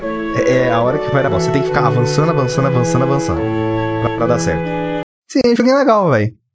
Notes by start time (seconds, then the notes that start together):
0.00 A3 E4 C#5
0.41 G#3 B4
0.82 F#3 F#4 A4 D5
1.27 E3 E5
1.66 D3 B4
2.51 E3 E4 G#4
3.35 A2 A4 C#5
4.20 E3 G#4 B4
4.64 D4